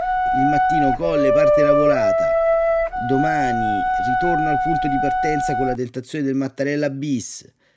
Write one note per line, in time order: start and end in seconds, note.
0.00 0.95 F#5
1.01 1.93 D5
1.93 2.88 E5
2.90 5.75 F#5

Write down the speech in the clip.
Il mattino, Colle, parte la volata. Domani, ritorno al punto di partenza con la tentazione del Mattarella bis.